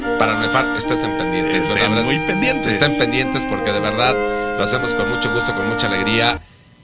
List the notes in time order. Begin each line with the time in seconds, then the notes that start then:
0.00 A#3 D4 A#4 F5
0.81 D#4 G5
1.61 D#3
2.42 D#4
2.81 D4
3.20 C4 C5
3.58 A#3
4.02 G#3 F5
4.77 A#3 D4 A#4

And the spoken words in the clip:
para UNEFAR. Estés en pendientes. Estén verdad muy pendientes. Estén pendientes porque de verdad lo hacemos con mucho gusto, con mucha alegría.